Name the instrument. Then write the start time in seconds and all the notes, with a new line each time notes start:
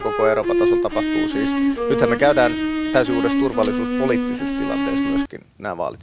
viola
0.00 G#4
0.43 F4
0.91 D#4
1.30 C#4
1.76 A#3
2.19 D#4
3.04 C#4
3.52 B3
4.38 C#4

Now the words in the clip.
koko Euroopan tasolla tapahtuu. Siis, nythän me käydään täysin uudessa turvallisuuspoliittisessa tilanteessa myöskin nämä vaalit.